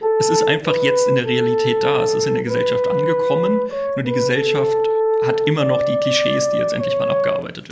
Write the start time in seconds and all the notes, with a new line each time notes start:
0.01 A4
0.65 B4
1.24 A4
2.46 B4
3.70 C#5
4.04 B4
4.33 A4
5.57 D5
6.78 C#5